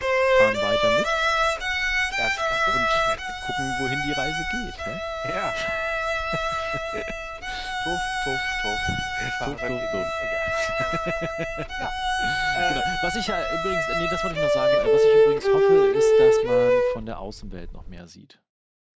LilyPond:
\new Staff \with { instrumentName = "violin" } { \time 4/4 \tempo 4 = 113 c''4 d''4 e''4 fis''4 | g''8 e''4. fis''2~ | fis''4 e''2.~ | e''2 fis''2~ |
fis''2 e''2~ | e''2 fis''2~ | fis''4 e''2 d''4 | a'4 g'4 a'4 b'4 | }